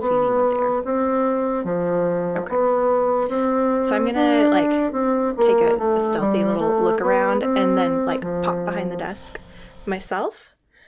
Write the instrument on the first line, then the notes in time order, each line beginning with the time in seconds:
bassoon
0.00 B3
0.84 C4
1.64 F3
2.49 B3
3.28 C4
4.14 D4
4.92 C4
5.36 A#3
5.78 A3
6.19 G3
6.58 A3
7.00 B3
7.40 C4
8.21 F3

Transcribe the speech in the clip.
see anyone there. Okay. So I'm gonna like take a, a stealthy little look around and then like pop behind the desk myself.